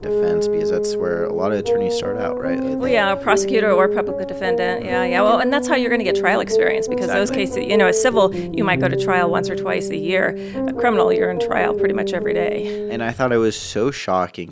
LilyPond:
\new Staff \with { instrumentName = "tuba" } { \time 4/4 \tempo 4 = 148 gis1 | ais4 b4 c'4 cis'4 | g4 gis4 cis'4 ais4 | b2. g4 |
a4 b4 c'8 b8 a4 | g8 f8 e8 c8 g2~ | g2 c'8 ais8 a4 | ais8 gis8 g4 gis2 | }